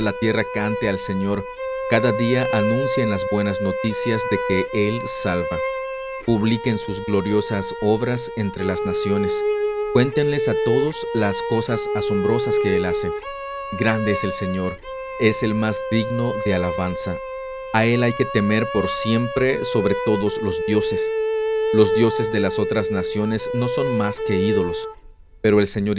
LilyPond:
\new Staff \with { instrumentName = "violin" } { \time 4/4 \tempo 4 = 77 b'2 c''2~ | c''4 b'4 c''2 | ais'2. gis'4~ | gis'4 a'4 ais'4 gis'4~ |
gis'4 cis''2 c''4~ | c''2. cis''4~ | cis''4 b'4 a'2~ | a'2 b'4 a'4 | }